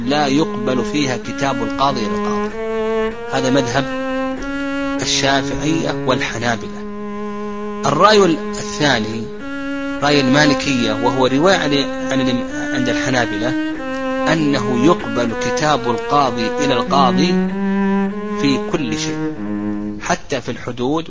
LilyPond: \new Staff \with { instrumentName = "cello" } { \time 4/4 \tempo 4 = 96 gis2 cis'4 gis4 | a4 ais4 c'4 cis'4 | cis2 gis2~ | gis2. cis'4 |
c'4 cis'4 c'2 | d'4 dis'4 c'4 gis4 | cis'8 b8 ais4 b4 fis4 | g4 gis4 dis4 gis,4 | }